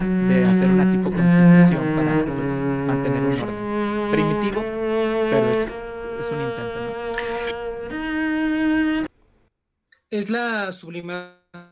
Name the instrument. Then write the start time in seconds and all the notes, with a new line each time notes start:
cello
0.00 F#3
1.16 F3
1.71 D#3
2.27 C#3
3.40 G#3
4.54 A3
5.68 A#3
7.90 D#4